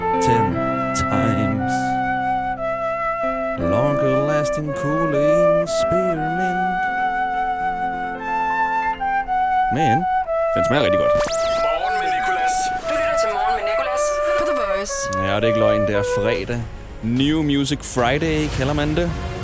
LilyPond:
\new Staff \with { instrumentName = "flute" } { \time 4/4 \tempo 4 = 117 a'4 e''2 fis''4~ | fis''4 e''2 d''4~ | d''4 cis''4 d''4 e''4 | fis''1 |
a''4. g''8 fis''4 g''8 fis''8 | e''4 d''4 e''4 fis''4~ | fis''4 e''4 fis''8 e''8 d''4~ | d''4 cis''4 d''4 b'4 | }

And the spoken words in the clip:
10 times Longer lasting cooling spearmint Men, den smager rigtig godt. Nicolas. Du lytter til Morgen med Nicolas på The Voice. Ja, det er ikke løgn, det er fredag. New Music Friday kalder man det,